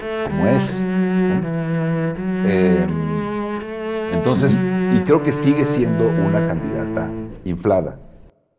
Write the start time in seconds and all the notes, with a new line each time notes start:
0.00 A3
0.30 G3
0.70 F#3
1.42 E3
2.17 F#3
2.89 G#3
3.61 A3
4.34 F#3
5.09 D3
5.82 E3
6.57 A2